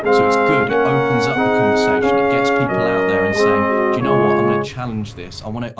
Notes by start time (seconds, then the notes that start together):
0.00 G#3 C4 G#4 F5
0.67 A#3 C#4 A#4 F#5
1.33 C4 D#4 G#4
2.01 C#4 F5
2.68 F#3 A#4 D#5
3.33 G#3 C4 G#4
3.68 F#4
3.99 C#3 G#3 F4 C#5